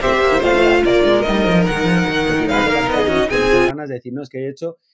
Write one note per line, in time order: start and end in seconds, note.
0.00 0.21 C4
0.00 0.40 G4
0.00 0.82 C5
0.00 0.42 E5
0.21 0.41 A#3
0.40 0.83 A3
0.40 1.23 F4
0.40 0.84 F5
0.84 1.04 A#3
0.84 2.49 A#4
0.84 1.22 D5
1.04 1.24 G#3
1.22 1.46 G3
1.22 3.51 D#4
1.22 1.63 D#5
1.46 1.67 F3
1.66 1.84 D#3
1.66 2.48 F#5
1.84 2.04 F3
2.08 2.49 D#3
2.48 2.66 G#3
2.48 2.69 B4
2.48 2.89 F5
2.66 2.87 A#3
2.66 2.97 A#4
2.87 3.07 B3
2.87 3.29 D#5
2.97 3.07 G#4
3.07 3.27 C#4
3.07 3.28 F#4
3.28 3.71 C4
3.28 3.69 G#4
3.28 3.70 G#5
3.51 3.71 F4